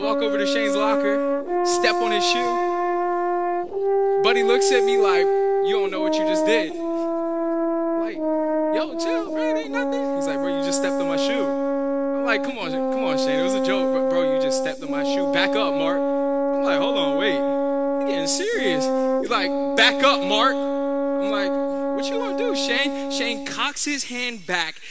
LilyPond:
\new Staff \with { instrumentName = "horn" } { \time 4/4 \tempo 4 = 81 cis'2 f'2~ | f'4 g'2. | dis'4 e'2 dis'4 | e'8 dis'8 cis'2.~ |
cis'4 c'2. | cis'1~ | cis'4 c'4 cis'2~ | cis'1 | }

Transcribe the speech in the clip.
walk over to Shane's locker, step on his shoe. Buddy looks at me like, you don't know what you just did. Like, yo, chill, bro, it ain't nothing. He's like, bro, you just stepped on my shoe. I'm like, come on, come on, Shane. It was a joke, bro, you just stepped on my shoe. Back up, Mark. I'm like, hold on, wait. Getting serious. He's like, back up, Mark. I'm like, what you gonna do, Shane? Shane cocks his hand back,